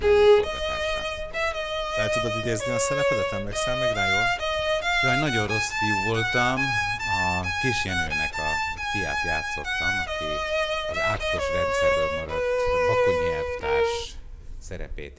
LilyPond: \new Staff \with { instrumentName = "violin" } { \time 4/4 \tempo 4 = 137 gis'4 dis''2 e''8 dis''8~ | dis''2 cis''2 | dis''4 f''4 dis''4 f''4 | fis''8 gis''8 a''4 fis''4 gis''4 |
a''4 gis''4 fis''8 gis''8 a''4 | gis''2 fis''4 dis''4~ | dis''4 e''8 dis''8 cis''2 | b'2. ais'4 | }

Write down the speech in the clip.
menni forgatásra. Fel tudod idézni a szerepedet? Emlékszel még rá jól? Jaj, nagyon rossz fiú voltam. A kisjenőnek a fiát játszottam, aki az átkos rendszerből maradt bakonyi elvtárs szerepét